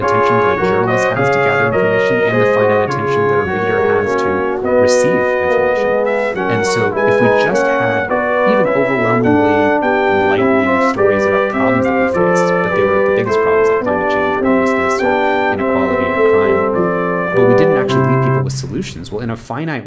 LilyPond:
<<
  \new Staff \with { instrumentName = "trumpet" } { \time 4/4 \tempo 4 = 104 cis''4. dis''8 f''4 dis''4~ | dis''4 cis''2. | dis''2~ dis''8 e''8 fis''4 | gis''4 fis''4 d''4 e''4 |
fis''4 g''4 e''4 d''4 | e''8 f''8 d''2 c''4 | d''4 e''4 g''4 e''4~ | e''4 d''2 c''4 | }
  \new Staff \with { instrumentName = "horn" } { \time 4/4 gis'4 ais'8 c''8 cis''4.~ cis''16 ais'16 | c''4 gis'4 ais'4 fis'4~ | fis'2 gis'4 ais'4 | b'4 cis''4 b'4. a'8~ |
a'4 g'4. c''8 b'4 | c''2 b'4 a'4 | g'1 | a'2 g'2 | }
  \new Staff \with { instrumentName = "trombone" } { \time 4/4 f'4 fis'4 gis'4 ais'4 | gis'8 fis'8 f'4 fis'4 cis'4 | b2. cis'8 fis'8 | e'8 dis'8 cis'4 fis'4 e'4 |
d'2 e'8 f'8 g'4~ | g'4 a'4 g'4 e'4 | d'4 c'4 d'4 c'4~ | c'2 b4 e'4 | }
  \new Staff \with { instrumentName = "tuba" } { \time 4/4 cis'4 fis4 cis4 fis4 | gis4 cis4 fis8 gis8 ais4 | b4. ais8 gis4 fis4 | gis4 ais4 b4 cis'4 |
d'4 b4 c'4 g4 | c'4 f4 g4 a4 | b4 c'4 b4 c'8 b8 | a8 g8 f4 g4 c4 | }
>>